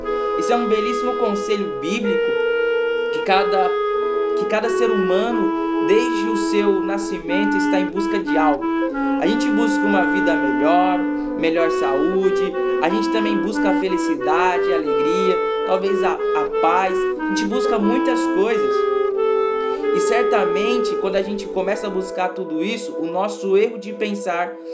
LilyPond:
\new Staff \with { instrumentName = "clarinet" } { \time 4/4 \tempo 4 = 91 gis'2. ais'4~ | ais'4 gis'2 fis'4 | e'2. d'4 | e'8 d'8 e'8 cis'8 d'2~ |
d'4. fis'4 g'8 fis'8 e'8~ | e'8 d'8 e'8 fis'8 g'8 a'4. | fis'8 gis'8 a'8 fis'8 dis'8 gis'8 e'4 | gis'4 a'4 gis'2 | }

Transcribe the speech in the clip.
Isso é um belíssimo conselho bíblico que cada que cada ser humano desde o seu nascimento está em busca de algo. A gente busca uma vida melhor, melhor saúde, a gente também busca a felicidade, a alegria, talvez a, a paz, a gente busca muitas coisas. E certamente, quando a gente começa a buscar tudo isso, o nosso erro de pensar